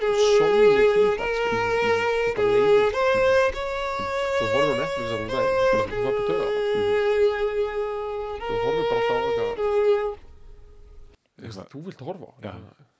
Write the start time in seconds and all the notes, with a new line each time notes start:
0.00 G#4
1.17 A#4
2.36 G#4
2.93 C5
3.53 C#5
5.28 C5
5.90 G#4
8.39 A#4
9.55 G#4